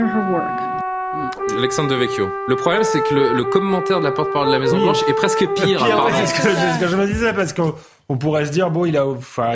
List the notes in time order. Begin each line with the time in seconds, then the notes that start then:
0.00 F#4
1.39 G4
2.72 A4
3.42 G4
4.42 A4
4.62 A#4
4.77 A4
5.45 G4
5.78 F4
6.11 E4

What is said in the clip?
Alexandre Devecchio. Le problème, c'est que le, commentaire de la porte-parole de la Maison-Blanche est presque pire. c'est ce, que je me disais, parce qu'on pourrait se dire, bon, il a, enfin,